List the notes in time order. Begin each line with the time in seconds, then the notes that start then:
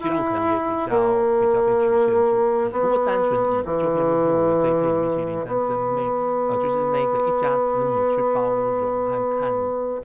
0.00 E4
0.89 A#3
2.71 B3
3.64 E3
5.46 B3